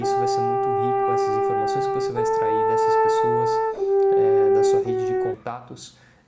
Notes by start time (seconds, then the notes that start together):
0.00 G4
2.14 A4
3.77 G4
4.84 F#4